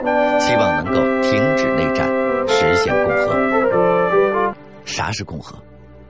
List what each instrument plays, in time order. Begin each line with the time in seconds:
0.00 tuba B3, trombone D4, horn D5, trumpet G5
0.84 tuba C4, trombone G4, horn C5, trumpet E5
2.27 tuba B3
2.47 tuba A3, trombone A4, trumpet F5
2.86 tuba B3, trombone G4, horn D5, trumpet G5
3.08 trumpet F5
3.29 tuba C4, trumpet E5
3.51 trombone A4, horn C5
3.62 trombone A#4
3.70 tuba F3, trombone A4, trumpet D5
4.10 tuba G3, trombone G4, horn B4
4.32 trombone F4, horn A4